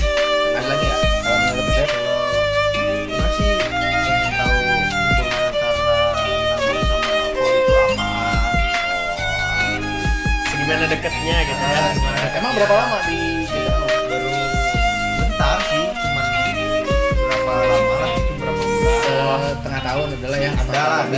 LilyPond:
\new Staff \with { instrumentName = "violin" } { \time 4/4 \tempo 4 = 98 d''4 dis''4 f''8 dis''8 d''4~ | d''4 dis''4 f''4 g''4 | f''8 dis''8 d''4 dis''8. cis''16 dis''4 | c''4 f''2 fis''4 |
gis''2 ais''2 | gis''2 dis''4 f''4~ | f''4 dis''4 f''4 dis''8 cis''8 | c''2 ais'2 | }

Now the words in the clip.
Ada lagi nggak? Kalau menurut saya Kalau gimana Segimana deketnya gitu kan. gimana Emang berapa lama di? Baru bentar sih, cuman berapa lama lah itu berapa bulan? Setengah tahun udah lah ya. Lah, ada.